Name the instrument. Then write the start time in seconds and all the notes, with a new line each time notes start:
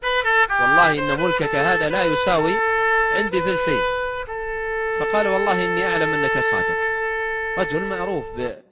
oboe
0.02 B4
0.23 A4
0.48 G4
0.96 C5
1.17 B4
1.41 A4
1.89 B4
2.37 A4
3.31 B4
4.27 A4